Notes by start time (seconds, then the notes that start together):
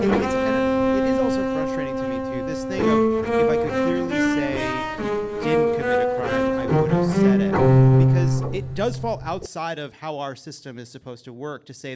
0.00 G3
0.14 A#3
0.20 C4
2.81 A3
3.25 A#3
3.68 C4
4.10 D4
4.56 D#4
4.99 G#3
5.42 A#3
5.81 B3
6.26 C4
6.70 D#3
6.90 F3
7.11 G3
7.57 C3